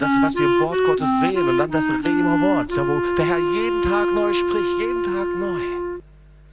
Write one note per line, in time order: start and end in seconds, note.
0.00 0.30 C#4
0.33 0.66 F4
0.69 0.98 F#4
0.98 1.31 C4
1.33 1.66 F4
1.68 2.00 D#4
2.00 2.67 D4
2.68 6.00 F4